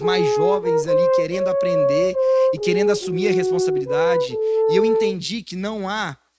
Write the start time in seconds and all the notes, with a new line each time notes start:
0.00 G#4
0.63 A#4
0.86 C5
1.30 C#5
2.13 C5
2.56 G#4
3.01 F#4
3.86 B4
4.30 A4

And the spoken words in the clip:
mais jovens ali querendo aprender e querendo assumir a responsabilidade. E eu entendi que não há